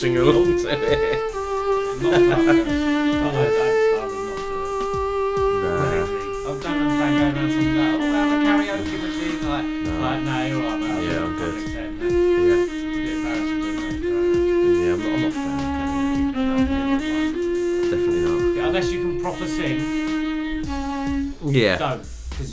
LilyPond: \new Staff \with { instrumentName = "viola" } { \time 4/4 \tempo 4 = 90 f'4 a'4 g'4 f'8 e'8 | d'4 a'4 g'2~ | g'2 d'4 dis'4 | d'4 dis'2.~ |
dis'2 f'4 dis'4~ | dis'4 f'4. dis'8 cis'4~ | cis'8 c'8 cis'8 dis'8 f'2~ | f'4 dis'2 cis'4 | }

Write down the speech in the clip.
singing along to it. A long time ago. But Yeah. I, I, I would not do it. Nah. Willingly. I don't understand going around someone's like, oh, we have a karaoke machine. Like, No. like no, you're alright, mate. I'll Yeah, I'm good. setting, thanks. Yeah. It's a bit embarrassing doing that in your own house. Mm, yeah, I'm not, I'm not a fan of karaoke. No, neither have I. Definitely not. Unless you can proper sing, Yeah. don't. Because